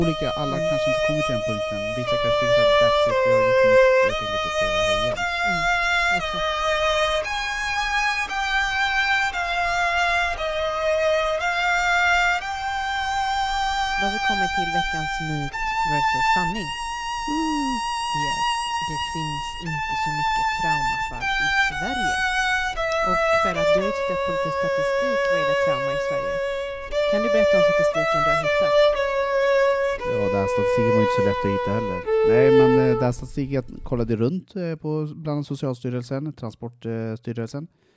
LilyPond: \new Staff \with { instrumentName = "violin" } { \time 4/4 \tempo 4 = 58 dis''2 d''4 c''4 | dis''4 f''4 dis''4 gis''4 | g''4 f''4 dis''4 f''4 | g''2. a''4 |
ais''2. a''4~ | a''8 g''8 fis''4 e''8. d''16 cis''4~ | cis''2 d''4 e''8 d''8 | cis''4 b'2 a'4 | }